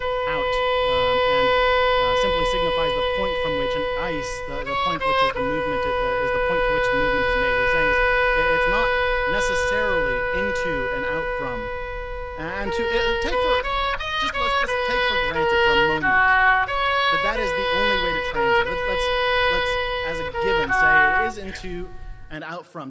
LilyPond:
\new Staff \with { instrumentName = "oboe" } { \time 4/4 \tempo 4 = 90 b'1~ | b'2. cis''8 c''8 | b'1~ | b'1~ |
b'2. ais'4 | b'8 cis''8 dis''8 cis''8 b'4 ais'4 | fis'4 cis''4 b'4. ais'8 | b'2~ b'8 ais'8 fis'4 | }